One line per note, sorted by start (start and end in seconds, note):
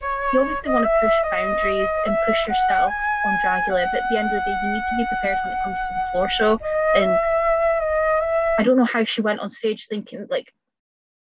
0.01 0.62 C#5
0.65 0.82 D#5
0.82 1.23 E5
1.23 2.05 D#5
2.05 2.46 E5
2.48 2.87 F#5
2.87 3.69 G#5
3.69 6.56 F#5
6.60 6.99 D#5
6.99 7.80 E5
7.80 8.20 D#5
8.20 8.61 E5